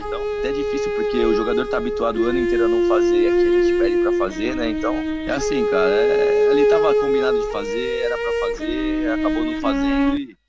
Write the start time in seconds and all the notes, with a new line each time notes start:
0.00 G#4
2.14 F4
4.30 D#4
5.36 G#4
7.50 A#4
8.59 D#4
9.62 C#4